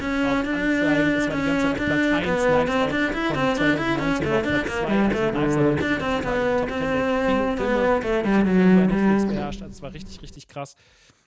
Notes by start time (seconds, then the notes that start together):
0.00 C#4
0.45 D4
1.31 C#4
1.78 D4
2.24 B3
2.67 C4
2.90 D4
3.13 E4
3.35 C4
3.57 D4
3.77 E4
3.99 C#4
4.24 A3
4.44 D4
4.67 A#3
4.87 G3
5.13 A3
5.33 D3
5.81 D4
6.00 C4
6.23 B3
6.69 C4
7.57 B3
8.02 A3
8.24 G3
8.44 F#3
8.91 G3